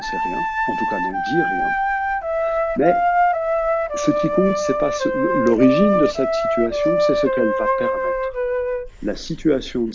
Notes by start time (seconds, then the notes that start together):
0.00 A5
1.11 G5
2.21 E5
2.81 F5
3.33 E5
3.88 D5
4.99 C5
5.57 D5
6.14 E5
6.70 D5
7.25 C5
8.32 B4